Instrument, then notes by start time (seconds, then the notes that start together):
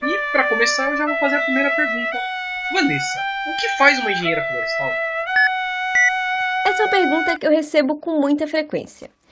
trumpet
0.01 D5
1.06 E5
2.11 F#5
3.16 G5
4.23 E5
5.26 F#5